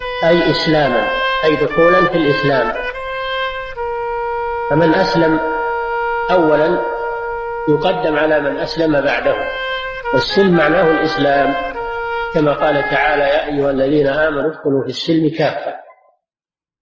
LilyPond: \new Staff \with { instrumentName = "oboe" } { \time 4/4 \tempo 4 = 143 b'2 c''2 | d''4 c''4 a'8 b'8 c''4~ | c''4 ais'2.~ | ais'1~ |
ais'1~ | ais'2 c''2 | ais'8 gis'8 g'2 c''4 | ais'2 gis'2 | }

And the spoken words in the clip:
أي إسلاما أي دخولا في الإسلام. فمن أسلم أولا يقدم على من أسلم بعده والسلم معناه الإسلام. كما قال تعالى يا أيها الذين آمنوا ادخلوا في السلم كافة.